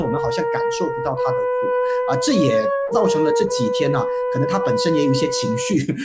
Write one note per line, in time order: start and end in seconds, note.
0.00 1.15 A#4
1.15 2.30 B4
2.30 2.88 C#5
2.89 3.46 A#4
3.46 5.77 B4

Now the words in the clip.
我们好像感受不到他的火啊，这也造成了这几天呢，可能他本身也有一些情绪。